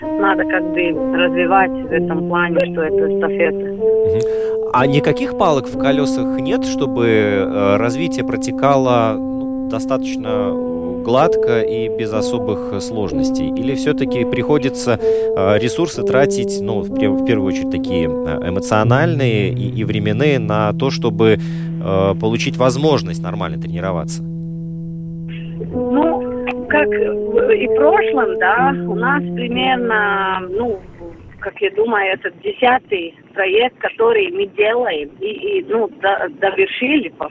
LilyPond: \new Staff \with { instrumentName = "tuba" } { \time 4/4 \tempo 4 = 63 dis'4 c'4 f4 g4 | a4 b4 c'2~ | c'2~ c'8. b4 a16~ | a8. b4 c'4 b4 a16~ |
a8. g4 c'4 b4 b,16~ | b,8. e2.~ e16~ | e2. b4 | gis4 a4 f4 fis4 | }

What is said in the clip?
надо как бы развивать в этом плане, что это эстафета. А никаких палок в колесах нет, чтобы э, развитие протекало ну, достаточно э, гладко и без особых сложностей? Или все-таки приходится э, ресурсы тратить, ну, в, в первую очередь, такие эмоциональные и, и временные на то, чтобы получить возможность нормально тренироваться? Ну, как и в прошлом, да, у нас примерно, ну, как я думаю, этот десятый проект, который мы делаем, и, и ну, до, довершили,